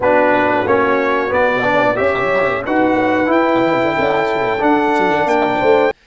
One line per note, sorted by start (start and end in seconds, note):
0.00 0.64 B3
0.00 0.66 D4
0.00 1.65 F#4
0.00 0.67 B4
0.66 1.31 A#3
0.66 1.29 C#4
0.66 1.32 C#5
1.29 1.62 B3
1.29 1.98 B3
1.29 1.96 D5
1.63 1.95 D4
1.63 1.98 D5
1.95 2.65 C#4
1.95 2.61 G4
1.95 2.64 C#5
1.95 2.62 E5
2.66 3.28 D#4
2.66 3.26 F#4
2.66 3.93 B4
2.66 3.31 F#5
3.26 4.58 E4
3.26 3.94 E4
3.26 4.62 G5
3.93 4.61 C#4
3.93 5.25 A4
4.60 5.91 D4
4.60 5.26 D4
4.60 5.28 F#5
5.26 5.59 A#3
5.26 5.59 A#4
5.26 5.91 G5
5.59 5.91 A3
5.59 5.91 C5